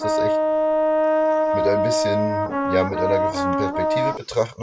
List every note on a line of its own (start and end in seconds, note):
0.00 2.50 D#4
2.50 2.91 C#4
2.91 3.33 D#4
3.33 3.73 C#4
3.73 4.14 D#4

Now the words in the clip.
das echt mit ein bisschen, ja, mit einer gewissen Perspektive betrachten